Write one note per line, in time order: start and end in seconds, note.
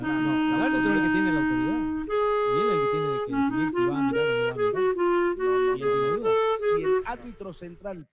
0.00 2.05 D#4
2.06 3.29 G#4
3.29 3.49 C#4
3.49 3.69 D#4
3.72 3.91 F4
3.91 4.11 C#4
4.11 4.52 A#4
4.55 4.73 G#4
4.73 4.93 F#4
4.94 5.35 F4
5.35 5.76 F#4
5.78 6.19 G#4
6.20 6.59 A4
6.59 6.79 G#4
6.80 7.00 F#4